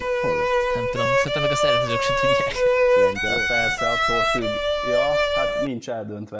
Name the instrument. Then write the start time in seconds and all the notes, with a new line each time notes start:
violin
0.00 B4
0.94 C#5
1.27 D5
1.88 C#5
2.54 B4
3.15 F#5
3.77 E5
4.41 D5